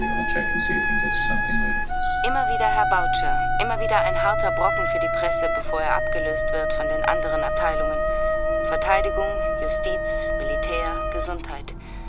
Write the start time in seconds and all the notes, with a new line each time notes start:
0.00 G#5
1.87 F#5
3.75 E5
5.64 D#5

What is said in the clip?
you. I'll check and see if we can get you something later. Immer wieder Herr Boucher, immer wieder ein harter Brocken für die Presse, bevor er abgelöst wird von den anderen Abteilungen. Verteidigung, Justiz, Militär, Gesundheit.